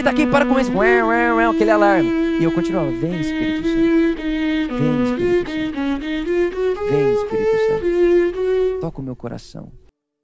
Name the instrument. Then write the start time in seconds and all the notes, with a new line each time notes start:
viola
0.00 B3
0.76 F#4
1.00 E4
3.11 D#4
3.62 E4
4.17 D#4
4.69 B3
5.17 F4
5.46 D#4
5.74 C#4
6.00 D#4
6.25 F4
6.52 F#4
6.75 G#4
7.29 A4
7.81 F4
8.33 F#4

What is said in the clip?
está aqui, para com isso, aquele alarme. E eu continuava, vem Espírito Santo, vem Espírito Santo, vem Espírito Santo, toca o meu coração,